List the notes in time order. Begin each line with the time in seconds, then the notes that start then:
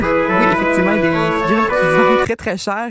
0.01 E3 E4 G#4 B4
0.27 F#3 A4
0.54 G#3 B4
0.83 E3
1.12 A3 C#5
1.41 A4 C#5
1.68 B3 F#4 B4 D5